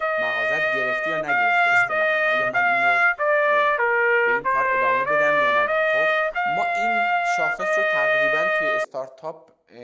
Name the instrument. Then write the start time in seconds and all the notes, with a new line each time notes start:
trumpet
0.00 D#5
1.27 F5
1.89 D#5
2.53 F5
3.18 D5
3.78 A#4
4.44 C5
5.05 D5
5.67 D#5
6.34 F5
7.58 D#5